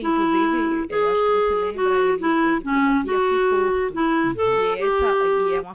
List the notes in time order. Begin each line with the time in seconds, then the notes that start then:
0.01 E4
0.89 G#4
1.75 F#4
2.18 E4
2.62 C#4
3.05 F#4
3.92 E4
4.35 A4
4.78 G4